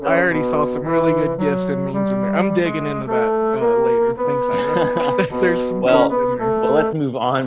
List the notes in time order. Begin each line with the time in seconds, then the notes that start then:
0.00 C#3
0.29 B2
0.83 E3
1.37 F#3
1.92 G3
2.62 G#3
3.06 A3
3.59 A#3
4.16 B3
5.29 B2
5.84 C#4
6.09 B3
6.38 A3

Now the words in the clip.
So. I already saw some really good gifs and memes in there. I'm digging into that uh, later. Thanks, Ira. There's some Well, gold in there. Well, let's move on.